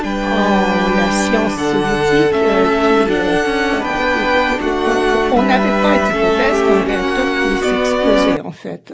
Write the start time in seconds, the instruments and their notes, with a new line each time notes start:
0.00 cello G3, viola D4, violin B4 G5
1.55 cello D3, violin A4 F#5
2.31 cello A3, viola C#4, violin E5
3.08 viola D4, cello D4, violin F#5
3.44 cello C#4
3.79 cello B3, violin B4 G5
4.60 cello A3, violin F#4 F#5
5.33 cello G3, violin B4 E5
6.11 cello A3, viola C#4, violin A4
6.50 violin G4
6.86 cello A#3, violin F#4 F#5
7.61 viola B3, cello B3, violin D5
8.01 viola C#4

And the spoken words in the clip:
en la science soviétique euh, qui euh, euh on n'avait pas d'hypothèse qu'un réacteur puisse exploser en fait.